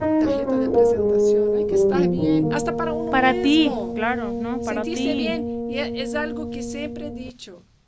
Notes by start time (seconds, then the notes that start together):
0.00 D#4
0.24 C#4
0.45 C4
0.73 A#3
0.96 G#3
1.70 G3
1.93 F3
2.18 D#3
2.42 A#3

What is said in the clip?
tarjeta de presentación. Hay que estar bien, hasta para uno Para ti, mismo. claro, ¿no? Para Sentirse ti. bien. Y e- es algo que siempre he dicho.